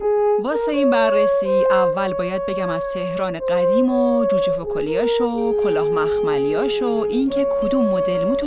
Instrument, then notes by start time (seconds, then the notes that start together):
horn
0.00 G#4
0.50 A#4
0.72 C#5
1.44 C5
1.93 C#5
3.38 C5
3.87 C#5
4.62 G#4
4.85 A#4
5.33 G#4
7.27 C#5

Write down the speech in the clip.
واسه این بررسی اول باید بگم از تهران قدیم و جوجه فکلیاش و کلاه مخملیاش و اینکه کدوم مدل مو تو